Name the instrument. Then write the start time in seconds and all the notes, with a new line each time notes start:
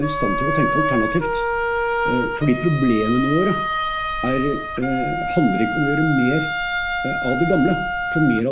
oboe
0.00 C#5
1.20 A#4
2.40 D#5
4.81 F5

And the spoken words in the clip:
er i stand til å tenke alternativt. Fordi problemene våre er, handler ikke om å gjøre mer Eh, av det gamle. For mer